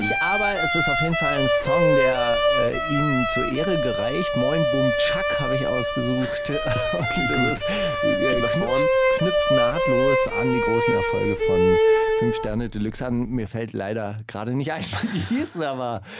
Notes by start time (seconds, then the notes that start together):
0.00 G5
0.55 F5
1.11 E5
1.35 D5
1.65 C5
2.14 D5
2.72 E5
3.54 D5
6.51 D#5
7.02 F5
7.60 D5
8.67 C5
9.19 D5
9.74 C5
10.29 A#4
11.39 A4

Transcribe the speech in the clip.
nicht, aber es ist auf jeden Fall ein Song, der äh, ihnen zur Ehre gereicht. Moin Bum Chuck habe ich ausgesucht. Und das ist, äh, Geht nach vorn. knüpft, knüpft nahtlos an die großen Erfolge von 5 Sterne Deluxe an. Mir fällt leider gerade nicht ein, wie die hießen, aber